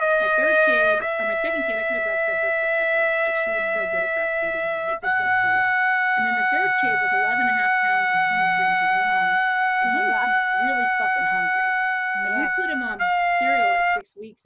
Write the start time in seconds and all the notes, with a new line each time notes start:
0.00 D#5
1.00 E5
5.02 F#5
12.99 F5